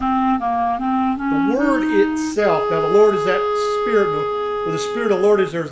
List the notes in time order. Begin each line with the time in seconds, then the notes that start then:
0.00 C4
0.39 A#3
0.78 C4
1.17 C#4
1.56 D#4
2.35 G#4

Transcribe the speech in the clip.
The word itself, now the Lord is that spirit, where the spirit of the Lord is, there's